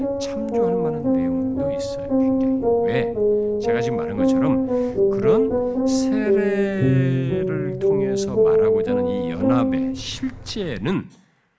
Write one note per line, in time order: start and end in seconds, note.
0.00 0.51 C#4
0.51 1.03 A#3
1.03 1.56 C4
1.56 2.08 C#4
2.08 2.60 C4
2.62 3.14 A#3
3.14 3.63 G#3
3.63 4.15 A#3
4.17 4.67 C4
4.67 4.93 B3
4.96 5.22 G3
5.22 5.48 A3
5.50 5.74 B3
5.74 6.24 C4
6.24 6.77 G3
6.80 7.29 C3
7.29 7.80 F#3
7.80 8.32 G3
8.34 8.86 A3
8.86 9.38 B3
9.40 9.92 C4